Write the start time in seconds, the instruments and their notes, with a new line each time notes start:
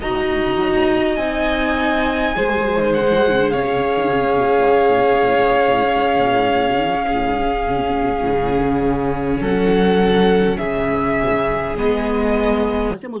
0.00 cello D#4, viola F#4, violin D#5 A#5
1.16 cello C4, viola D#4, violin G#5
2.35 cello G#3, viola G#4, violin C5
2.94 violin F#5
3.50 cello C#4, violin C#5 F5
7.06 viola C#4, violin G#4
8.23 cello C#3
9.40 cello F#3, violin A4 F#5
10.58 cello C#3, violin G#4 E5
11.76 cello G#3, viola B3, violin D#5